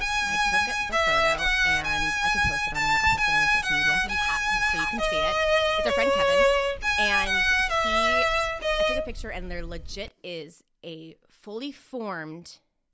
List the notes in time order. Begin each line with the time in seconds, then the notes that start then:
0.00 G#5
0.92 E5
1.38 F#5
1.84 G#5
2.74 A5
3.17 G#5
3.63 F#5
4.08 G#5
4.98 D#5
5.86 C#5
6.82 G#5
7.26 F#5
7.69 E5
8.61 D#5